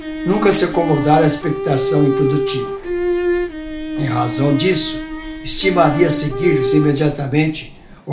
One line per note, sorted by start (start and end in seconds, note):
0.00 0.70 D#4
0.71 1.40 D4
1.40 2.80 G4
2.84 3.49 F4
3.49 5.58 D#4
5.61 6.29 D4
6.29 6.99 G4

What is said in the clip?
nunca se acomodaram à expectação improdutiva. Em razão disso, estimaria seguir-lhes imediatamente o